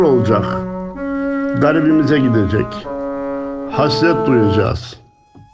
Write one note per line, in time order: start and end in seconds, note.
0.00 0.94 F#3
0.94 1.87 C#4
1.87 2.81 G#3
2.83 3.71 C#3
3.71 4.65 A3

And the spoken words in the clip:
olacak. Garibimize gidecek. Hasret duyacağız.